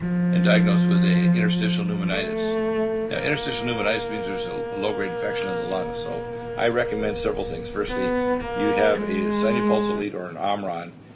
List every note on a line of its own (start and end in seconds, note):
0.01 2.11 F3
2.11 3.13 A3
3.13 7.87 A#3
7.89 8.40 B3
8.40 8.93 A#3
8.97 10.02 G#3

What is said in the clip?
and diagnosed with a interstitial pneumonitis. Now, interstitial pneumonitis means there's a low-grade infection in the lungs. So I recommend several things. Firstly, you have a Sinupulse Elite or an Omron.